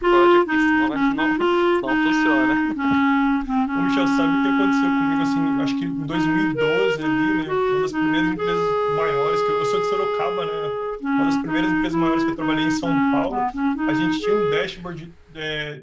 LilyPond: \new Staff \with { instrumentName = "clarinet" } { \time 4/4 \tempo 4 = 131 f'4 dis'4 cis'8 dis'8 f'4 | dis'2 cis'4. c'8 | cis'1~ | cis'4~ cis'16 dis'4 ais'4 dis'8.~ |
dis'16 fis'4 dis'4 gis'4.~ gis'16~ | gis'1 | cis'4 dis'4 e'4 dis'4 | cis'4 b8 cis'8 dis'4 gis'4 | }